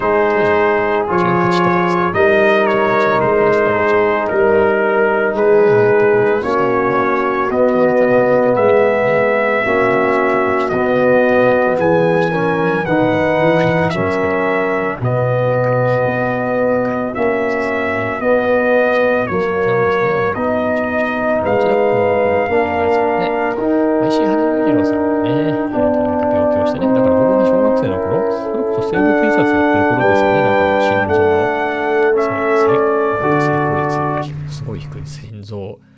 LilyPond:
<<
  \new Staff \with { instrumentName = "trumpet" } { \time 4/4 \tempo 4 = 56 c''4 cis''4 dis''8 cis''8 c''4 | ais'4 b'4 cis''4 dis''4 | e''2 dis''4 gis''4 | fis''4 e''4 dis''2 |
e''4 dis''4 cis''4 dis''4 | f''2 g''2~ | g''2. fis''4 | g''4 fis''4 e''8 d''4. | }
  \new Staff \with { instrumentName = "horn" } { \time 4/4 gis'2 ais'4. gis'8 | ais'4 gis'4 fis'2 | gis'4 fis'2 gis'8 ais'8 | b'4 ais'4 fis'2~ |
fis'1 | b'4 ais'2. | d''4 c''4 ais'8 a'4. | b'4 a'2. | }
  \new Staff \with { instrumentName = "trombone" } { \time 4/4 dis'4 f'4 dis'2~ | dis'2 cis'4 b4~ | b4 cis'4 b4. cis'8 | dis'4 cis'4 b2 |
cis'4 b4 ais4 dis'4~ | dis'4 d'4 dis'2 | d'4 dis'4 e'4 d'4~ | d'2 cis'4 fis'4 | }
  \new Staff \with { instrumentName = "tuba" } { \time 4/4 gis4 f4 g4 gis4 | g4 gis4 ais4 b4 | gis4 ais4 b4 e4 | dis8 e8 fis4 b,4 b4 |
ais4 b4 fis4 b4 | gis4 ais4 dis'4 d'4 | b4 c'4 cis'4 d'4 | g4 a2 d4 | }
>>